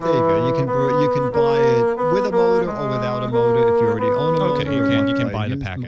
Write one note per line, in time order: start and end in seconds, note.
0.00 0.66 E3
0.66 1.32 B3
1.32 1.96 A#3
1.96 2.29 B3
2.31 2.64 A#3
2.65 3.31 G#3
3.31 3.97 A#3
3.97 4.63 B3
4.64 5.28 C#4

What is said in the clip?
There you go. You can you can buy it with a motor or without a motor if you already own a motor. Okay, you can you can buy the used package.